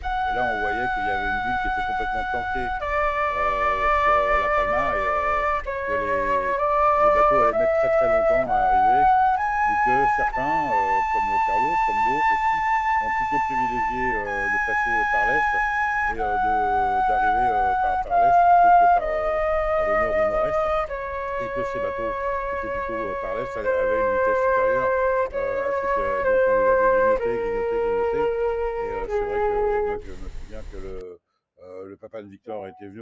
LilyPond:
\new Staff \with { instrumentName = "flute" } { \time 4/4 \tempo 4 = 64 fis''2. d''4~ | d''2 cis''4 d''4 | e''4 fis''4 gis''4 a''4~ | a''2.~ a''16 gis''8.~ |
gis''4~ gis''16 fis''2 f''8.~ | f''16 dis''2 cis''4.~ cis''16~ | cis''4~ cis''16 c''4.~ c''16 cis''4 | c''4 ais'2 gis'4 | }